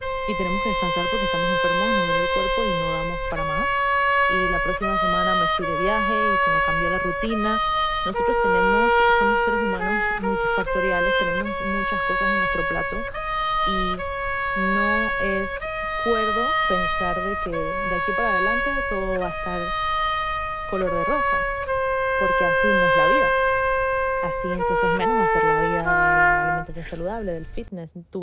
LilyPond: \new Staff \with { instrumentName = "oboe" } { \time 4/4 \tempo 4 = 72 c''1 | cis''4.~ cis''16 dis''4 cis''4~ cis''16~ | cis''8. dis''4 ais'2 gis'16~ | gis'16 ais'8 c''4 cis''2 dis''16~ |
dis''8. cis''2 dis''4~ dis''16~ | dis''4 cis''2 dis''4~ | dis''4 cis''4 c''2~ | c''4. ais'8 a'4 f'4 | }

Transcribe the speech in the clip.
y tenemos que descansar porque estamos enfermos, nos duele el cuerpo y no damos para más. Y la próxima semana me fui de viaje y se me cambió la rutina. Nosotros tenemos, somos seres humanos multifactoriales, tenemos muchas cosas en nuestro plato y no es acuerdo pensar de que de aquí para adelante todo va a estar color de rosas, porque así no es la vida. Así entonces menos va a ser la vida de la alimentación saludable, del fitness, tu